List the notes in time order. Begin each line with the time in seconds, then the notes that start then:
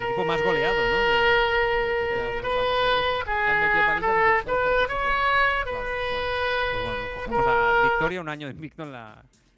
0.00 A#4
2.43 B4
3.26 G#4
4.01 A4
4.47 B4
4.88 C#5
5.65 B4
7.30 A#4